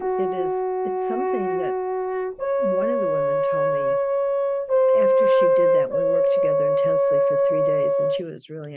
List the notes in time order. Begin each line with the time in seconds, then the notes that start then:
0.00 F#4
2.39 C#5
4.68 C5
5.89 C#5